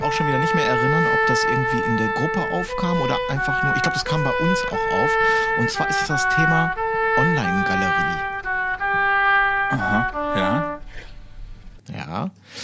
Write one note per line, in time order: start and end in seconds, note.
0.00 2.68 A4
2.68 3.35 B4
3.35 4.02 F#4
4.05 4.72 B4
4.72 5.73 A4
5.74 6.07 G4
6.08 6.76 F#4
6.76 7.42 A4
7.42 8.43 G4
8.43 8.77 F#4
8.79 9.78 G4
9.78 10.12 F#4
10.12 10.80 D4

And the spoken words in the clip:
auch schon wieder nicht mehr erinnern, ob das irgendwie in der Gruppe aufkam oder einfach nur. Ich glaube, das kam bei uns auch auf. Und zwar ist es das Thema Online-Galerie. Aha, ja. Ja.